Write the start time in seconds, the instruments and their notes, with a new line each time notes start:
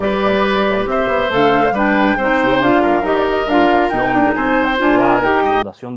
0.00 bassoon G3, clarinet G4, oboe B4, flute D5
0.86 bassoon C4, oboe C5, flute E5
1.08 bassoon B3
1.29 bassoon A3, clarinet A4, flute F5
1.71 bassoon G3, clarinet D4, oboe B4, flute G5
2.17 bassoon C4, clarinet D#4, oboe C5
2.59 bassoon D4, clarinet F4, flute F5
2.82 oboe A#4
3.02 bassoon D#4, clarinet G4, flute D#5
3.15 flute D5
3.28 flute D#5
3.46 bassoon D4, clarinet F4, flute F5
3.89 bassoon D#4, clarinet D#4, flute G5
4.13 bassoon D4
4.34 bassoon C4, oboe C5, flute G#5
4.65 flute G5
4.76 bassoon D4, clarinet F4, flute G#5
4.99 oboe A#4
5.21 bassoon D#4, clarinet G4, flute G5
5.44 oboe D#5